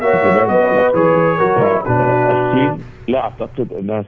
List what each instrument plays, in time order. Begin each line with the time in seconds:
0.00 tuba A#3, trombone F#4, horn C#5, trumpet E5
0.47 tuba B3, horn B4, trumpet D#5
0.93 tuba E3, trombone G#4, trumpet C#5
1.37 tuba F#3, trombone F#4, horn A#4
1.61 trombone E4
1.84 tuba B2, trombone D4, horn F#4, trumpet B4